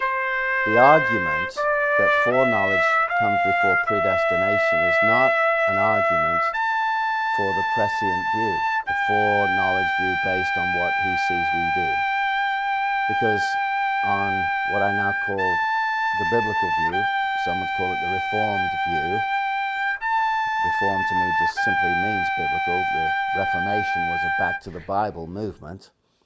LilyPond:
\new Staff \with { instrumentName = "trumpet" } { \time 4/4 \tempo 4 = 78 c''2 d''4 e''4 | f''4 e''2.~ | e''8 a''2. g''8~ | g''1~ |
g''1 | a''2 g''2~ | g''2 a''2 | g''1 | }